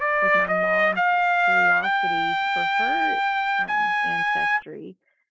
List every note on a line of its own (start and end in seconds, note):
0.00 0.46 D5
0.47 0.94 D#5
0.95 1.82 F5
1.82 3.66 G5
3.67 4.59 G#5